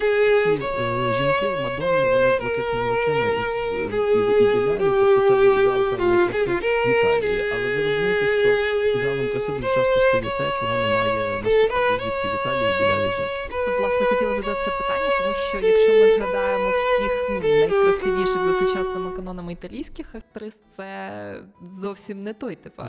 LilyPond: \new Staff \with { instrumentName = "violin" } { \time 4/4 \tempo 4 = 100 gis'4 cis''2 c''4 | ais'2~ ais'8 gis'4. | g'2 f'8 gis'16 f'16 ais'4 | gis'1 |
c''4 cis''2 a'8 b'8 | cis''2~ cis''8 b'4. | cis''2 a'4 b'4~ | b'4 a'8 g'8 fis'2 | }